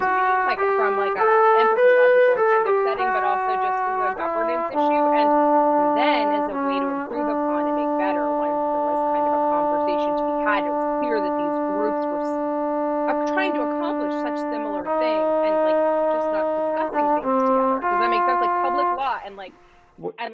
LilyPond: \new Staff \with { instrumentName = "trombone" } { \time 4/4 \tempo 4 = 101 fis'4 g'4 a'4 b'4 | a'8 g'8 fis'2 e'4 | d'2. cis'4 | d'1~ |
d'1~ | d'1~ | d'4 dis'2.~ | dis'8 d'8 c'4 f'2 | }